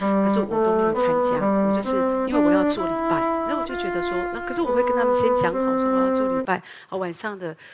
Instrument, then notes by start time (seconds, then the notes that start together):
bassoon
0.00 G3
0.50 A3
0.93 B3
1.39 G3
1.83 C4
2.31 D4
2.76 E4
3.68 F4
4.64 B3
5.51 C4